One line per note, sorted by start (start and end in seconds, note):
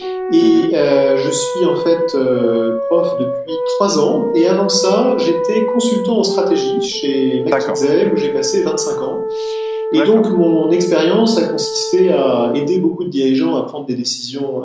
0.00 0.74 F#4
0.76 2.30 B4
2.32 3.47 C#5
3.47 3.85 B4
3.86 4.60 A#4
4.60 6.14 B4
6.14 6.91 G4
6.91 13.06 A4